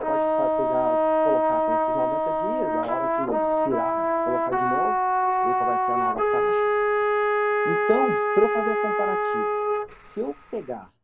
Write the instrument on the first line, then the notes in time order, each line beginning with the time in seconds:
trombone
0.00 D#4
2.87 E4
3.31 D#4
3.70 E4
4.51 F#4
6.18 G#4